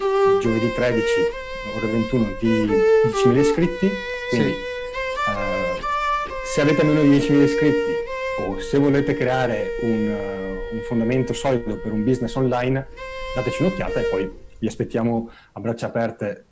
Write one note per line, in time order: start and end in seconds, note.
0.00 0.44 G4
0.44 0.89 C5
0.90 1.32 A#4
1.32 2.44 C5
2.44 2.66 B4
2.68 3.12 A4
3.12 3.35 G4
3.36 3.58 A4
3.61 4.94 B4
4.94 5.16 C5
5.16 5.35 D5
5.35 5.79 C5
5.81 6.26 D5
6.29 7.17 C5
7.17 8.06 A#4
8.06 8.51 C5
8.51 12.97 A#4
12.97 13.86 C5
13.86 14.31 A#4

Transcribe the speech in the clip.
giovedì 13, ore 21, di 10.000 iscritti. Quindi, sì. uh, se avete meno di 10.000 iscritti, o se volete creare un, uh, un, fondamento solido per un business online, dateci un'occhiata e poi vi aspettiamo a braccia aperte.